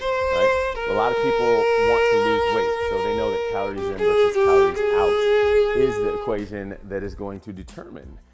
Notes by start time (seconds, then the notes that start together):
0.00 C5
0.75 A#4
3.73 G4
3.98 G#4
4.35 G4
4.75 G#4